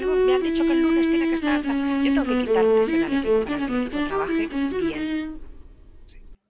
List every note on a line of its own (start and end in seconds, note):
0.00 0.41 F#4
0.41 1.42 E4
1.42 1.62 D4
1.63 2.25 C#4
2.25 2.45 B3
2.46 2.87 A3
2.87 3.07 E4
3.07 3.24 C#4
3.24 3.44 A3
3.48 3.58 D4
3.58 3.68 C#4
3.68 3.88 B3
3.92 4.10 D4
4.10 4.28 G4
4.28 4.49 E4
4.51 4.71 C#4
4.71 4.81 F#4
4.81 4.92 E4
4.94 5.35 D#4